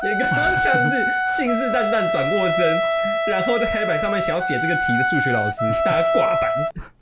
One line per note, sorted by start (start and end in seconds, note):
0.00 1.45 F#5
1.45 4.36 E5
4.38 5.54 F#5
5.57 6.71 E5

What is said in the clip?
你刚刚像是信誓旦旦转过身，然后在黑板上面想要解这个题的数学老师，大家挂板，